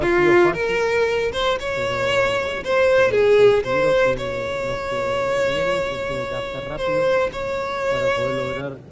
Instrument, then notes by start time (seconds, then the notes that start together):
violin
0.01 F4
0.53 A#4
1.32 C5
1.59 C#5
2.64 C5
3.11 G#4
3.64 C5
4.17 C#5
6.77 C5
7.32 C#5